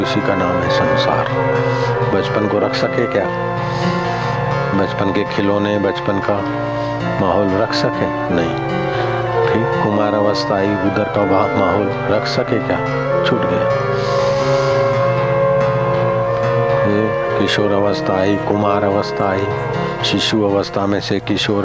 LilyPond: <<
  \new Staff \with { instrumentName = "trumpet" } { \time 4/4 \tempo 4 = 94 c''4 d''4 e''4 d''4 | e''4 a''2.~ | a''2 ais''4 a''4~ | a''4 g''4. a''4 ais''8~ |
ais''8 a''8 g''8 f''4 g''8 f''8 e''8~ | e''8 d''2 c''4.~ | c''4. d''2~ d''8 | dis''4 c''2. | }
  \new Staff \with { instrumentName = "horn" } { \time 4/4 g'2 c''4 b'4 | c''1~ | c''2 d''4 e''4 | d''4. c''2 d''8~ |
d''8 e''4 d''2~ d''8 | c''4. b'4 g'4 a'8~ | a'4. ais'2~ ais'8~ | ais'4 gis'2. | }
  \new Staff \with { instrumentName = "trombone" } { \time 4/4 e'4 d'4 g'2~ | g'4 f'2.~ | f'2. e'4 | f'4 g'4. f'4.~ |
f'8 e'4 a'4 g'4. | a'16 ais'16 a'4 g'8 f'8 e'4 f'8~ | f'2.~ f'8 dis'8~ | dis'1 | }
  \new Staff \with { instrumentName = "tuba" } { \time 4/4 c'4 b4 c'4 g4 | c'4 f2.~ | f4 f'4 d'4 cis'4 | d'4 e'4 f'4. d'8~ |
d'8 cis'4 d'8 c'8 b4 c'8~ | c'8 f4 g4 c4 f8~ | f4. ais4. gis8 g8 | dis4 gis2. | }
>>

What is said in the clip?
इसी का नाम है संसार। बचपन को रख सके क्या? बचपन के खिलौने, बचपन का माहौल रख सके? नहीं। ठीक कुमार अवस्था आई, उधर का माहौल रख सके क्या? छूट गया। किशोर अवस्था आई कुमार अवस्था आई शिशु अवस्था में से किशोर